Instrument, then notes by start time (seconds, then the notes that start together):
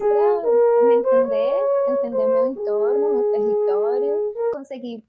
horn
0.00 G#4
0.43 A#4
1.04 C5
1.24 C#5
2.11 C5
2.56 G#4
4.35 A#4